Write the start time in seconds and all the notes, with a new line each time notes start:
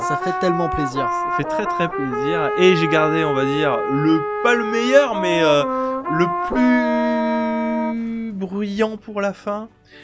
0.00 F4
0.21 F#4
0.95 F4
1.43 D#4
1.65 F4
1.91 G4
2.11 G#4
5.12 D#4
5.57 C4
6.04 F4
6.53 D#4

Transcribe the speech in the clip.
Ça fait tellement plaisir. Ça fait très très plaisir. Et j'ai gardé, on va dire, le pas le meilleur, mais euh, le plus bruyant pour la fin.